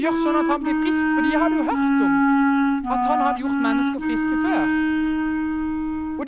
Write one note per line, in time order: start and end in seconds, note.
0.00 0.57 E4
0.60 1.69 D#4
1.69 2.81 C#4
2.81 3.38 B3
3.39 3.96 C#4
3.98 6.23 D#4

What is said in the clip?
gjøre sånn at han blir frisk.' For de hadde jo hørt om at han hadde gjort mennesker friske før. Og